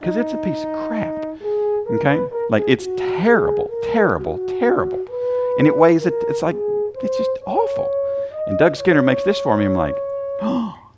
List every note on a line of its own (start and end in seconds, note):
0.01 1.40 D#4
1.40 1.85 G#4
1.85 2.07 A#4
2.07 2.30 B4
2.31 2.54 A#4
2.55 2.78 G#4
2.78 3.23 F#4
3.23 3.68 G#4
3.68 4.14 A#4
4.17 5.08 F#4
5.08 5.99 B4
5.99 6.45 A#4
6.46 6.92 G#4
6.94 7.40 C5
7.40 8.30 C#5
8.30 8.76 D#5
8.76 10.61 C#5